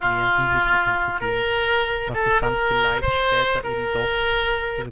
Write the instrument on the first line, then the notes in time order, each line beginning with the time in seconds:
oboe
0.00 F4
1.20 A#4
2.13 A4
2.41 A#4
3.01 C5
3.63 A#4